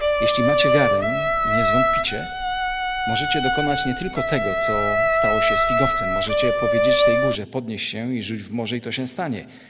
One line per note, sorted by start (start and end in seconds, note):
0.00 1.00 D5
1.00 2.06 E5
2.06 4.15 F#5
4.15 6.26 E5
6.28 7.33 D5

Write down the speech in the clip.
jeśli macie wiarę i nie zwątpicie, możecie dokonać nie tylko tego, co stało się z figowcem. Możecie powiedzieć tej górze: podnieś się i rzuć w morze, i to się stanie.